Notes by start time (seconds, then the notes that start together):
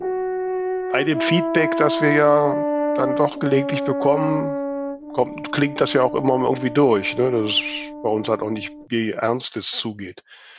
0.00 F#4
1.10 E4
2.21 D4
3.34 C#4
5.00 D4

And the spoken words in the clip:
bei dem Feedback, das wir ja dann doch gelegentlich bekommen, kommt, klingt das ja auch immer irgendwie durch. Ne? Das ist bei uns halt auch nicht, wie ernst es zugeht.